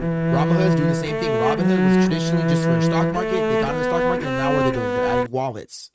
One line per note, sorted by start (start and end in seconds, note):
0.00 1.05 E3
1.06 1.58 A3
1.58 2.09 F#3
2.09 3.14 E3
3.15 3.67 A3
3.67 4.19 B3
4.24 4.74 C4
4.74 5.26 B3